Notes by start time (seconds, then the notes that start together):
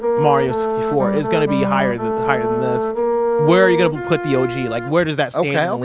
0.00 A#3
0.47 A3
0.98 G3
1.22 A3
1.45 G3
1.97 A3
2.94 A#3
3.93 F4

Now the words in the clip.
Mario 64 is going to be higher than higher than this. Where are you going to put the OG? Like, where does that stand Okay, in the okay.